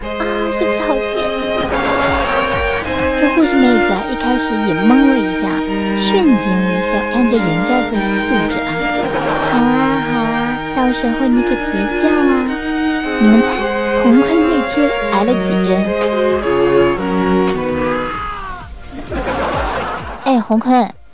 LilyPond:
<<
  \new Staff \with { instrumentName = "violin" } { \time 4/4 \tempo 4 = 106 dis''2. f''4 | g''4 gis''4 f''4 g''4~ | g''2 ais''4 gis''4~ | gis''4 f''4 g''4 f''4 |
g''1 | gis''2 fis''2~ | fis''4 f''2 dis''4~ | dis''4 cis''4 ais'4 b'4 | }
  \new Staff \with { instrumentName = "violin" } { \time 4/4 c''2 dis''4 cis''4~ | cis''4 c''4 ais'2~ | ais'2. c''4~ | c''4 ais'2.~ |
ais'1~ | ais'2. gis'4 | c''4 cis''2. | c''4 gis'4 fis'2 | }
  \new Staff \with { instrumentName = "viola" } { \time 4/4 gis'1 | ais'4 dis'4 f'4 dis'4~ | dis'1~ | dis'4 d'4 dis'4. d'8 |
dis'1 | f'8 dis'8 f'4 dis'2 | gis'2 ais'2 | gis'8 fis'8 f'4 cis'4 b4 | }
  \new Staff \with { instrumentName = "cello" } { \time 4/4 gis2 c'4 cis'4 | c'8 ais8 c'4 d'4 dis'4~ | dis'2 g4 gis4~ | gis2 g8 gis8 ais4 |
dis2. dis'4 | d'2 dis'4 c'4 | gis4 cis'8 c'8 ais8 gis8 fis4 | gis4 cis4 fis4 dis4 | }
>>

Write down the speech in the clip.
啊，是不是好贱？这护士妹子啊，一开始也懵了一下，瞬间微笑，看着人家的素质啊。好啊，好啊，到时候你可别叫啊。你们猜，洪坤那天挨了几针？哎，洪坤，